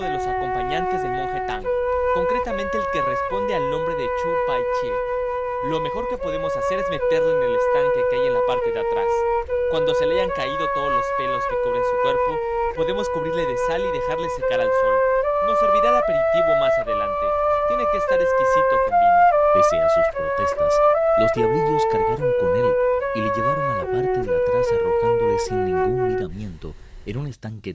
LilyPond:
\new Staff \with { instrumentName = "flute" } { \time 4/4 \tempo 4 = 73 fis'2 b'4 cis''4 | b'2.~ b'8 cis''8~ | cis''8 b'2 ais'4 b'8~ | b'8 cis''4. b'4 ais'8 b'8~ |
b'4. c''4 d''4 e''8~ | e''8 d''4. c''4 f''8 d''8 | e''8 cis''8 d''8 e''8 a'4 b'4 | cis''4 fis'8 b'8 ais'4 fis'4 | }